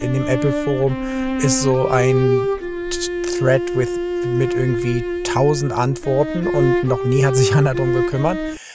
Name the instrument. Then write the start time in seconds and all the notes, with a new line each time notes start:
viola
0.00 D4
0.88 C4
1.73 G4
2.59 F4
6.03 D#4
6.42 F4
6.85 G4
7.73 F4
8.12 D#4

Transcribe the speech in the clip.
in dem Apple-Forum ist so ein Thread with, mit irgendwie tausend Antworten und noch nie hat sich einer drum gekümmert.